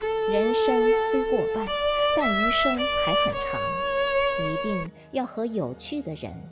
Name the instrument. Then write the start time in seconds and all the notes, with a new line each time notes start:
violin
0.01 A4
1.66 D5
2.20 E5
2.78 D5
3.32 C#5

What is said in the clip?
人生虽过半，但余生还很长，一定要和有趣的人